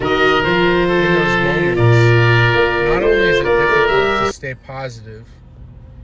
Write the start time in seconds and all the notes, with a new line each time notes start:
0.00 D#3 F#4 A#4 D#5
0.43 F3 F4 C5
0.87 A4
1.75 A#2 A#4 D5
2.54 A#3
2.99 A3 C5
3.43 A#3 A#4 D5
3.69 A3
3.87 G3 G4 E5